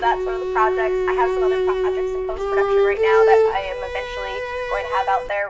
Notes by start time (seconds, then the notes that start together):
0.00 F#4
2.36 G4
2.96 A4
3.52 B4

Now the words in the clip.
that's one of the projects. I have some other projects in post production right now that I am eventually going to have out there,